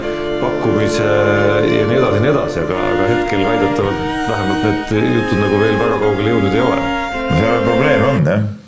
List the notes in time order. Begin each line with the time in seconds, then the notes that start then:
0.00 D3 A3 F4 D5
2.70 D4 F4 A#4 F5
3.28 A#3 D4
3.83 D#4 F#5
4.92 C4 G#4 G#5
6.00 C#4 F5
6.56 A#4
7.11 A3 C4 C5